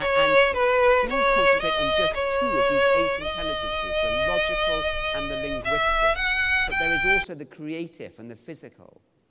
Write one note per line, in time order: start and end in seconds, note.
0.00 0.53 C#5
0.53 1.07 B4
1.10 1.59 C#5
1.59 2.13 D#5
2.14 3.20 C#5
3.20 5.61 D#5
5.64 6.15 E5
6.15 6.69 F#5
6.71 7.24 G5